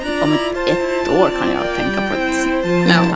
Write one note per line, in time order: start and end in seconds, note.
0.00 0.28 D4
0.00 2.12 F4
0.00 0.53 D5
0.00 0.52 A#5
0.28 0.54 E4
0.53 0.80 F4
0.53 1.06 C5
0.53 1.58 A5
0.80 1.06 E4
1.07 1.32 D4
1.07 2.11 D5
1.32 1.56 C4
1.56 1.82 A#3
1.56 2.62 G5
1.85 2.11 G3
2.11 2.63 C4
2.11 2.63 E4
2.11 3.14 C5
2.62 3.14 F3
2.62 2.87 F4
2.62 3.14 A5
2.87 3.13 E4